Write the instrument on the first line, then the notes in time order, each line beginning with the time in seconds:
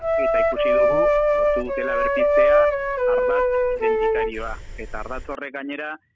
flute
0.00 E5
0.55 D5
1.67 C#5
2.18 D5
2.70 C#5
2.97 B4
3.79 A4